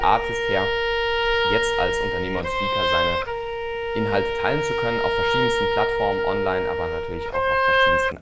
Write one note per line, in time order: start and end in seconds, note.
0.00 2.43 A#4
2.43 3.24 C5
3.26 7.32 A#4
7.32 8.12 C5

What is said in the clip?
Artist her, jetzt als Unternehmer und Speaker seine Inhalte teilen zu können auf verschiedensten Plattformen online, aber natürlich auch auf verschiedensten